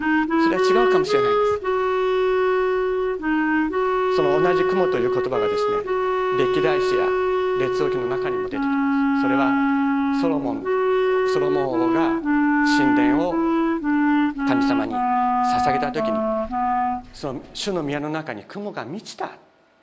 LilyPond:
\new Staff \with { instrumentName = "clarinet" } { \time 4/4 \tempo 4 = 113 dis'8 e'8 fis'4 gis'4 fis'4~ | fis'2 dis'4 fis'4~ | fis'2 gis'4 fis'4~ | fis'1 |
cis'1 | fis'2 e'4 d'4~ | d'4 e'4 d'4 cis'4 | b2 a4 b4 | }